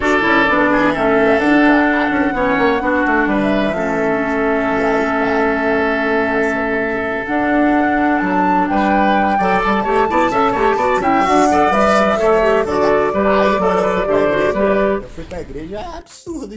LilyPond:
<<
  \new Staff \with { instrumentName = "flute" } { \time 4/4 \tempo 4 = 128 d''2 e''4 fis''4~ | fis''2.~ fis''16 e''8.~ | e''1~ | e''2.~ e''8 fis''8~ |
fis''4. a''4 g''4.~ | g''8 a''2. g''8 | fis''4 e''2 d''4~ | d''1 | }
  \new Staff \with { instrumentName = "oboe" } { \time 4/4 a'4. gis'8 a'2~ | a'4 cis''4 fis'4 b'4 | a'1~ | a'1~ |
a'2~ a'8 b'4. | d''4 cis''8 d''8 e''8 cis''8 d''8 e''8~ | e''8 d''4. cis''4 a'4 | b'4 a'8 b'8 c''4 b'4 | }
  \new Staff \with { instrumentName = "clarinet" } { \time 4/4 fis'8 e'8 d'4 cis'4 d'4~ | d'4 cis'4 d'2 | cis'1~ | cis'2.~ cis'8 d'8~ |
d'1 | a'4 g'8 e'8 a'8 g'8 fis'8 e'8 | fis'8 a'8 b'4 a'8 g'8 fis'4 | g'4 a'4 g'8 fis'8 g'4 | }
  \new Staff \with { instrumentName = "bassoon" } { \time 4/4 d'8 cis'8 b4 a4 d'4~ | d'8 cis'8 b8 ais8 b8 a8 g4 | a1~ | a2.~ a8 d'8~ |
d'4. fis4 g4. | fis8 g8 a8 b8 cis'8 a8 b8 cis'8 | d'4 g4 a4 d4 | g4 fis4 d4 g4 | }
>>